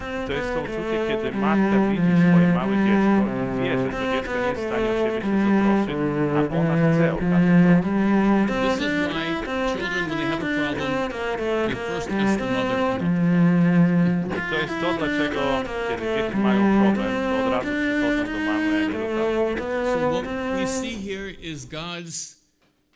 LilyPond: \new Staff \with { instrumentName = "cello" } { \time 4/4 \tempo 4 = 92 c'8 b8 a4 g4 f4 | g4 c4 c'8 b8 a4 | g4 d4 e4 f4 | g4 c'8 d'8 e'8 c'8 f'8 e'8 |
d'8 c'8 ais8 a8 ais8 g8 c'4 | f2 f'8 e'8 d'8 c'8 | ais8 a8 g4 c'4 d'4 | dis'4 a4 b4 c'4 | }